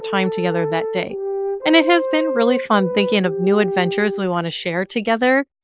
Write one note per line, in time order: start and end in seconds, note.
0.00 1.07 A4
1.09 1.60 G4
1.60 2.67 C5
2.70 3.21 B4
3.21 4.28 G4